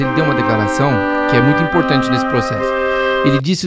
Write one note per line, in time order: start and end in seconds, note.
0.00 0.83 C4
0.00 0.85 D#4
0.00 2.56 G4
0.00 0.88 C5
0.85 1.71 B3
0.85 1.70 D4
0.85 1.70 D5
1.70 2.56 C4
1.70 3.40 C4
1.70 3.40 D#5
2.58 3.40 G4
2.58 3.40 C5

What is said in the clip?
ele deu uma declaração que é muito importante nesse processo. Ele disse